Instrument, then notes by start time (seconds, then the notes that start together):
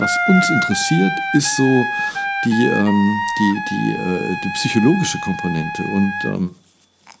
trumpet
0.00 F5
0.70 G5
1.42 G#5
2.14 G5
2.50 G#5
2.85 A#5
3.54 G#5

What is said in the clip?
Was uns interessiert, ist so die, ähm, die, die, äh, die psychologische Komponente. Und ähm,